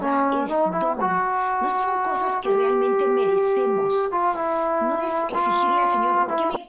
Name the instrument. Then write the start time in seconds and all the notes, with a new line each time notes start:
trombone
0.00 C#4
0.48 D#4
0.71 E4
1.00 F#4
2.44 G4
4.11 F4
4.35 E4
5.33 F4
6.28 E4